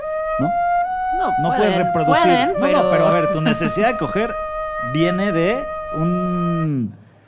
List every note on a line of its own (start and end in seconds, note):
0.00 0.41 D#5
0.41 0.83 F5
0.83 1.66 F#5
1.70 2.53 F5
2.53 3.33 D5
3.33 6.67 D#5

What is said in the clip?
¿no? No, No pueden, puedes reproducir. pueden, no, no, pero a ver, tu necesidad de coger viene de un...